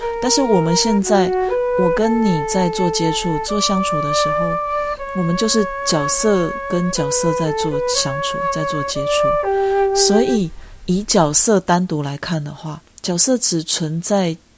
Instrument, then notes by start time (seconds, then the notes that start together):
flute
0.00 A#4
1.02 F#4
1.49 B4
2.00 A4
3.47 D5
4.97 C#5
6.95 B4
7.45 A4
7.70 B4
7.94 C#5
8.94 D5
9.43 G4